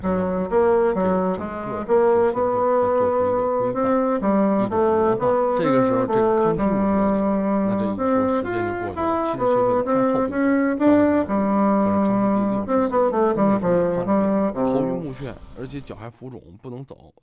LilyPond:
\new Staff \with { instrumentName = "bassoon" } { \time 4/4 \tempo 4 = 128 fis4 ais4 fis4 gis4 | ais4 b2. | c'4 g4 a4 b4 | c'4 a4 g2~ |
g4 c'4 f'4 e'4 | b4 c'4 cis'4 d'4 | g2. c'8 b8 | a8 g8 f4 g4 c4 | }